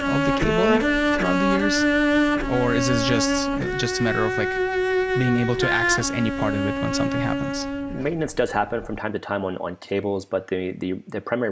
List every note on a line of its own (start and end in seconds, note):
0.00 0.40 C#4
0.43 0.80 A3
0.80 1.20 D4
1.22 1.59 C#4
1.59 2.39 D4
2.41 3.61 C#4
3.62 5.61 F#4
5.61 5.99 F4
5.99 7.99 C#4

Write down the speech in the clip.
of the cable throughout the years, or is this just uh, just a matter of like being able to access any part of it when something happens? Maintenance does happen from time to time on, on cables, but the, the, the primary